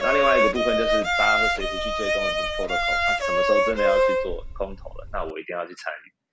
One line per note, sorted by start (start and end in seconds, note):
0.00 0.54 C#5
0.55 1.04 D#5
1.04 1.57 F5
1.60 2.67 D#5
2.69 3.20 F5
3.20 3.74 C#5
3.76 4.30 C5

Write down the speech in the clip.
那另外一个部分就是大家会随时去追踪很多 protocol 啊，什么时候真的要去做空头了，那我一定要去参与。